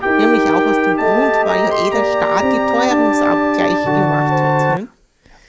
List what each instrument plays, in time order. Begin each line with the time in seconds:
0.00 tuba D#4, trombone G4, horn A#4, trumpet G5
0.97 tuba A3, horn D#5, trumpet A5
1.47 trumpet A#5
1.71 trumpet C6
1.91 tuba A#3, horn D5, trumpet A#5
2.41 tuba C4
2.87 tuba D4, trumpet A5
3.84 tuba D3, trombone F#4
4.30 horn C5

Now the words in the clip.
nämlich auch aus dem Grund, weil ja eh der Staat die Teuerungsabgleiche gemacht hat. Ne?